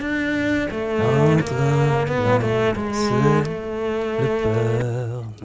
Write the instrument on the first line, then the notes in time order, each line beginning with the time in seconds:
cello
0.00 D4
0.70 A3
1.40 A#3
2.07 B3
2.41 A3
2.76 G#3
3.43 A3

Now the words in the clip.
en train d'embrasser le Père